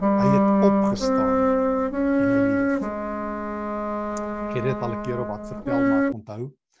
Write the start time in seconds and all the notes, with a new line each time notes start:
0.00 G3
0.99 C4
1.90 C#4
2.80 G#3
5.65 C#4